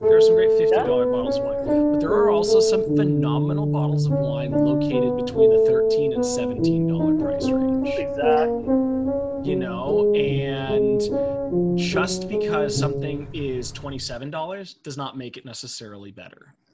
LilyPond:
\new Staff \with { instrumentName = "tuba" } { \time 4/4 \tempo 4 = 146 a2 b4 cis'4 | d'4 gis4 a4 d4~ | d2 cis'4 d'4 | b4 a2 b4 |
e4 dis'8 cis'8 c'4 cis'4 | ais4 c'4 cis'4 fis4 | gis4 cis4 gis4 cis'4 | f4 fis4 gis4 cis4 | }